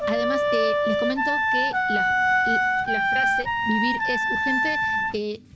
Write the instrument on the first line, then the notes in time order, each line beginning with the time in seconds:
clarinet
0.00 D5
1.15 A5
1.72 F#5
2.85 G5
3.44 A#5
3.99 A5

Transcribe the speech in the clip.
además eh, les comento que la, la frase vivir es urgente eh,